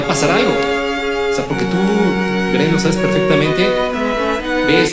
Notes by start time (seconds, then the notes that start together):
0.00 C#4 G#4 C#5 F5
0.98 C#4 G#4
1.47 F#3 A#4 F#5
2.94 F#4 C#5
3.42 B3 B4 D#5
3.91 G#3 B3 E5
4.16 A3 C#4
4.39 B3 D#4 F#5
4.65 A4